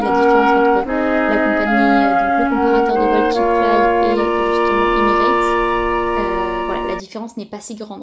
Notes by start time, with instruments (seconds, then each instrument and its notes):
0.00 bassoon A#3, clarinet C#4, oboe A#4, flute F#5
0.84 bassoon C4, clarinet D#4, oboe G#4, flute D#5
1.66 clarinet C#4, bassoon C#4, flute F5
2.50 bassoon A#3, oboe A#4, flute F#5
2.92 clarinet D#4, oboe C5
3.34 clarinet F4, oboe C#5, flute F5
4.16 oboe D5, flute A#5